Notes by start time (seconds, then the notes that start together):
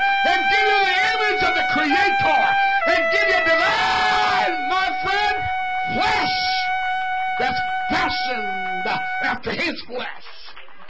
0.00 G5
0.92 F#5
1.88 G5
2.81 E5
3.77 F#5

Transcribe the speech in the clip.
and give you the image of the Creator and give you divine, my friend, flesh that's fashioned after His flesh